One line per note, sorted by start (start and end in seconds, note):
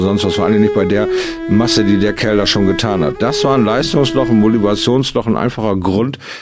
0.00 0.93 G#4
0.93 1.23 F#4
1.23 2.18 E4
2.19 2.51 D#4
2.51 2.82 E4
2.84 3.14 F#4
3.14 3.77 G#4
3.78 5.04 E4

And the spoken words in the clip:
sonst was. Vor allem nicht bei der Masse, die der Kerl da schon getan hat. Das war ein Leistungsloch, ein Motivationsloch, ein einfacher Grund,